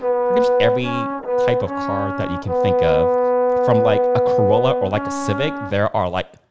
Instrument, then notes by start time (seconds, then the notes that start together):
trombone
0.00 B3
0.81 C#4
1.23 B3
1.65 C#4
2.45 B3
4.91 C#4